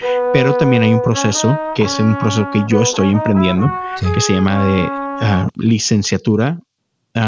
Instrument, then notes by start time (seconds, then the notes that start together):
trombone
0.01 B3
1.12 C#4
1.34 D#4
1.83 C#4
2.70 B3
2.96 C#4
3.13 D#4
3.35 E4
3.58 F#4
4.03 G#4
4.47 C#4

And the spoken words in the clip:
Pero también hay un proceso que es un proceso que yo estoy emprendiendo, que se llama de ah, licenciatura